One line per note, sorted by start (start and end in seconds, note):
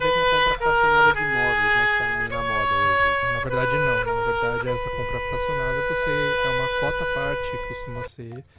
0.00 0.56 B4
0.60 1.14 A#4
1.14 2.30 G#4
2.30 3.45 C#5
3.49 4.05 B4
4.05 4.63 A#4
4.66 8.08 B4